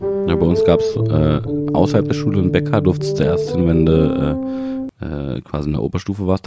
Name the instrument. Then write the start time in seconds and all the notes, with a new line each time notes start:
tuba
0.01 G3
0.49 A3
0.95 A2
1.45 D3
2.98 G3
3.21 A3
3.46 B3
3.70 G3
3.93 C4